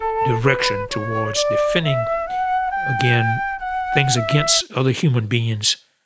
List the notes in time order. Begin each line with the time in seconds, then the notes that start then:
0.00 A4
0.43 B4
0.89 C#5
1.34 D5
1.83 E5
2.26 F#5
2.71 G5
3.59 F#5
4.15 E5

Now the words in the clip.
direction towards defending, again, things against other human beings,